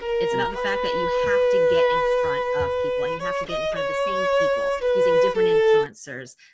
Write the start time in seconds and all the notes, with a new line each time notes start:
0.00 A#4
0.54 B4
3.19 C#5
3.49 D#5
3.75 C#5
4.81 B4
5.34 A4